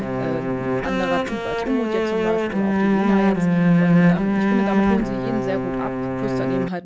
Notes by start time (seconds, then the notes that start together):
0.00 C3
0.84 C4
1.28 A#3
1.66 A3
2.52 G3
3.35 F3
4.16 G3
5.01 C3